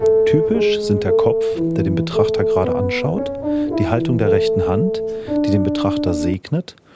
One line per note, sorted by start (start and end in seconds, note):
0.00 0.52 A3
0.53 1.05 G#3
1.05 1.55 A3
1.55 2.08 E3
2.13 2.63 A3
2.63 3.15 B3
3.16 3.42 C#4
3.42 3.68 D4
3.71 3.96 E4
3.96 4.22 E3
4.22 5.27 A3
5.27 6.33 D4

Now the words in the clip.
Typisch sind der Kopf, der den Betrachter gerade anschaut, die Haltung der rechten Hand, die den Betrachter segnet,